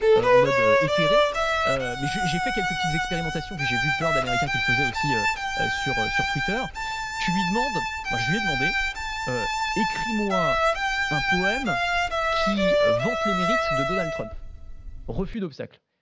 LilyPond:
\new Staff \with { instrumentName = "violin" } { \time 4/4 \tempo 4 = 134 a'8 b'8 cis''4 d''4 e''4 | fis''1 | g''4 e''8 f''8 g''4 a''4 | g''2. a''4~ |
a''2 g''2 | a''2. e''4 | g''2 f''4 e''4 | d''4 e''2. | }